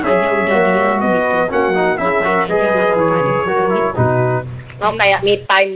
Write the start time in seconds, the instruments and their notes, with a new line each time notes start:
0.00 tuba C#4, trombone G#4, horn C#5, trumpet E5
0.49 tuba A#3, trombone F#4
1.00 tuba B3, horn B4, trumpet D#5
1.49 tuba A#3, trombone C#4, horn F#4, trumpet F#5
1.73 trombone D#4
1.97 tuba C#4, trombone E4, horn G#4, trumpet E5
2.24 trombone F#4, horn A#4
2.47 tuba G#3, trombone G#4, horn B4, trumpet D#5
2.72 tuba F#3
2.95 tuba E3, trumpet C#5
3.19 tuba C#3
3.44 tuba F#3, trombone F#4, horn A#4
3.69 trombone E4
3.94 tuba B2, trombone D#4, horn F#4, trumpet B4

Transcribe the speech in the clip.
aja udah diem gitu. Mau ngapain aja nggak apa-apa di hotel gitu. Oh Jadi- kayak me time